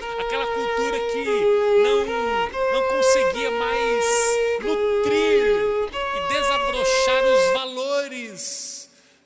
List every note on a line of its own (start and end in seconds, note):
0.00 1.24 A#4
1.24 2.07 G#4
2.07 2.49 A#4
2.52 3.33 C5
3.33 4.60 A#4
4.61 5.88 G#4
5.92 6.75 C#5
6.75 7.57 C5